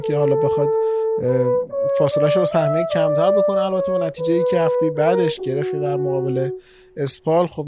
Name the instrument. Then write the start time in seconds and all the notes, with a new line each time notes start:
horn
0.00 A4
1.25 B4
1.69 C#5
2.10 D5
2.51 E5
2.90 D5
3.70 C#5
4.16 B4
4.95 A#4
5.37 F#4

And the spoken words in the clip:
که حالا بخواد فاصله رو سهمیه کمتر بکنه. البته با نتیجه ای که هفته بعدش گرفت در مقابل اسپال خب